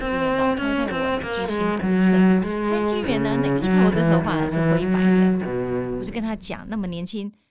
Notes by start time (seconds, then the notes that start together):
0.00 C4
0.57 C#4
0.90 C4
1.22 A#3
1.48 G#3
1.82 F#3
2.43 G#3
3.07 C#3
3.61 F#3
3.94 E3
4.25 D#3
4.52 E3
4.80 F#3
5.45 B2